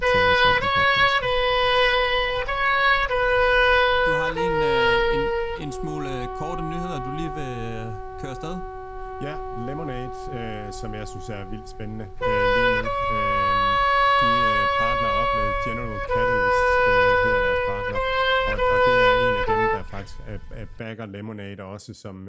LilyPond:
\new Staff \with { instrumentName = "oboe" } { \time 4/4 \tempo 4 = 97 b'4 cis''4 b'2 | cis''4 b'2 ais'4~ | ais'4 fis'2.~ | fis'1~ |
fis'2.~ fis'8. b'16~ | b'8. cis''2.~ cis''16~ | cis''2 b'2~ | b'4 c''4 b'4. a'8 | }